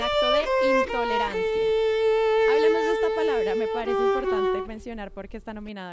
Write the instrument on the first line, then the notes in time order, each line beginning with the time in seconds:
violin
0.00 D5
0.44 C5
0.88 A#4
1.32 A4
3.84 G4
4.24 F#4